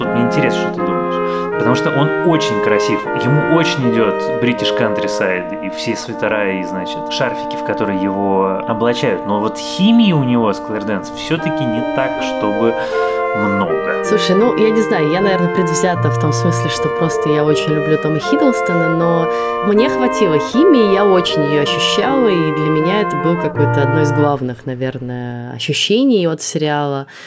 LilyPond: <<
  \new Staff \with { instrumentName = "trumpet" } { \time 4/4 \tempo 4 = 79 f'4 gis'4 ais'4 c''4 | ais'4 dis''4 f''2~ | f''1~ | f''2. g''4~ |
g''4 f''4 dis''8 d''8 c''4~ | c''4 d''2 dis''4 | f''4 d''4 c''4 d''4 | dis''8 d''8 c''2 ais'4 | }
  \new Staff \with { instrumentName = "horn" } { \time 4/4 c'4 f'8 gis'4 g'8 gis'4 | f'4 ais'4 c''4 ais'4~ | ais'1~ | ais'1 |
c''2 ais'2 | a'4 ais'2. | c''4 ais'4 g'8 a'8 ais'4~ | ais'2~ ais'8 a'8 f'4 | }
  \new Staff \with { instrumentName = "trombone" } { \time 4/4 gis4 c'4 dis'2 | d'4 dis'2. | d'1~ | d'2. dis'4~ |
dis'4 f'4 g'2 | f'2. g'4 | f'2 dis'4 f'4 | dis'8 f'8 g'4 f'8. dis'16 d'4 | }
  \new Staff \with { instrumentName = "tuba" } { \time 4/4 f2 dis4 gis4~ | gis8 f8 g4 gis4 ais4~ | ais1~ | ais2. dis'8 d'8 |
c'8 ais8 a4 g8 f8 dis4 | f4 ais,4 ais8 a8 g4 | a4 ais4 c'4 ais8 gis8 | g8 f8 dis4 f4 ais,4 | }
>>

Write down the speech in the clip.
Вот мне интересно, что ты думаешь. Потому что он очень красив. Ему очень идет British Countryside и все свитера и, значит, шарфики, в которые его облачают. Но вот химии у него с Клэр Дэйнс все-таки не так, чтобы много. Слушай, ну, я не знаю, я, наверное, предвзята в том смысле, что просто я очень люблю Тома Хиддлстона, но мне хватило химии, я очень ее ощущала, и для меня это было какое-то одно из главных, наверное, ощущений от сериала,